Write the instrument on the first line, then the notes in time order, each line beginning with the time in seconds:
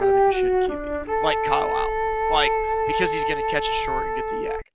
flute
0.00 G4
0.31 F#4
0.68 D4
1.07 A4